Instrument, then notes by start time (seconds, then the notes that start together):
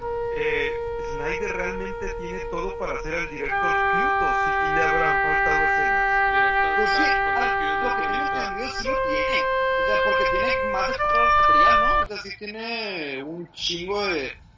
oboe
0.00 A#4
3.49 G4
8.84 C5
10.98 D5